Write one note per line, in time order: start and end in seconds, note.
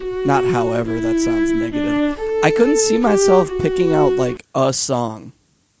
0.00 0.85 F#4
0.85 1.72 E4
1.72 2.15 D4
2.17 3.02 A4
3.02 3.45 G4
3.47 4.34 F#4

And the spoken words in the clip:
not however, that sounds negative. I couldn't see myself picking out like a song